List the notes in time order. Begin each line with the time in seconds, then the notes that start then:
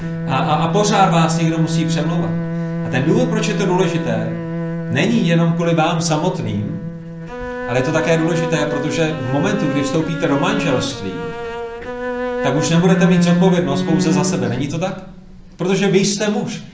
0.00 E3
7.27 B3
9.09 C4
10.01 C#4
10.91 A#3
11.84 B3
12.71 F3
13.63 F#3